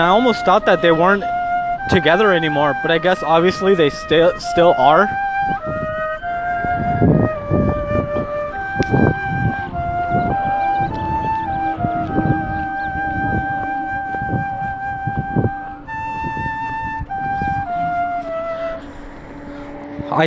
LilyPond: \new Staff \with { instrumentName = "flute" } { \time 4/4 \tempo 4 = 102 f''4 dis''4 f''4 g''4~ | g''4 dis''2~ dis''8 f''8~ | f''8 g''4 dis''4 f''4. | dis''8 d''2 g''4.~ |
g''8 f''4 g''4 a''4 g''8 | f''8 g''2.~ g''8~ | g''2. a''4~ | a''4 g''4 f''4 e''4 | }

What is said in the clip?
i almost thought that they weren't together anymore but i guess obviously they still still are I